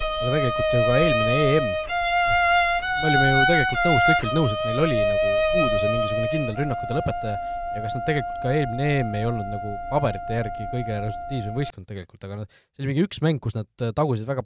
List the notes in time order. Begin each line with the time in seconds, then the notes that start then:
0.00 D#5
1.88 F5
2.81 F#5
3.74 F5
4.23 D#5
6.54 F5